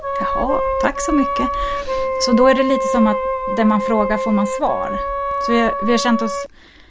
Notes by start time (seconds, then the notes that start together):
0.00 C#5
0.44 C5
0.92 C#5
1.85 C5
4.63 C#5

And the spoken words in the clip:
Jaha, tack så mycket. Så då är det lite som att det man frågar får man svar. Så vi har, vi har känt oss